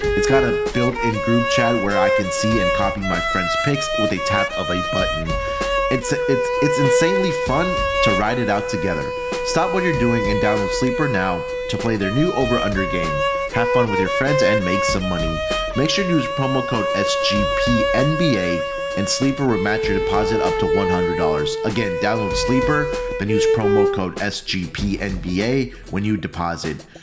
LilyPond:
\new Staff \with { instrumentName = "violin" } { \time 4/4 \tempo 4 = 80 gis'4 cis''16 ais'16 cis''4 c''8 cis''4 | e''4 dis''8 cis''8 dis''4 cis''4 | b'2 cis''4 b'4~ | b'1 |
dis''4 cis''4 b'8 ais'16 cis''16 c''8 cis''8 | dis''4 cis''2.~ | cis''2 a'2~ | a'4 b'2 a'8 g'8 | }